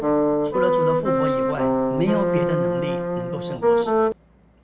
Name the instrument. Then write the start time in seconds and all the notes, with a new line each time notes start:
bassoon
0.00 D3
0.51 B3
1.03 C4
1.55 C3
2.05 F3
3.61 A#3
3.84 A3